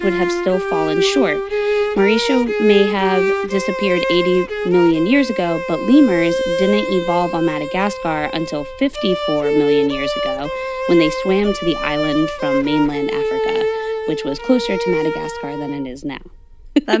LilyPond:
\new Staff \with { instrumentName = "violin" } { \time 4/4 \tempo 4 = 121 f'4 g'2 gis'4 | ais'4 gis'4 g'4 c''4~ | c''4 gis'8 ais'8 c''2~ | c''1~ |
c''2 d''4 a'4 | d''4 c''2 d''4~ | d''4 c''8 ais'8 a'2~ | a'4 ais'2. | }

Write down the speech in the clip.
would have still fallen short. Mauritia may have disappeared 80 million years ago, but lemurs didn't evolve on Madagascar until 54 million years ago when they swam to the island from mainland Africa, which was closer to Madagascar than it is now. That